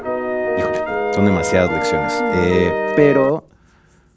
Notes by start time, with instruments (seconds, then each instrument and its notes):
0.00 tuba B3, trombone D#4, horn F#4, trumpet D#5
0.45 tuba A#3
0.85 tuba G#3, horn B4, trumpet F5
1.66 tuba A#3, trombone D4, horn A#4
2.48 tuba G3, trombone D#4, trumpet D#5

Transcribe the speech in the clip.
Híjole. Son demasiadas lecciones. Eh, pero